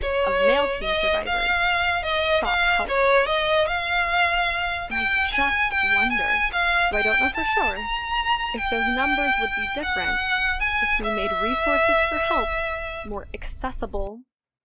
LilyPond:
\new Staff \with { instrumentName = "violin" } { \time 4/4 \tempo 4 = 147 cis''2 dis''4 f''4~ | f''4 dis''4 f''4 cis''4 | dis''4 f''2. | g''4 gis''4 g''4 gis''4 |
f''4 g''4 a''4 ais''4~ | ais''4 g''2. | fis''2 gis''4 e''4~ | e''1 | }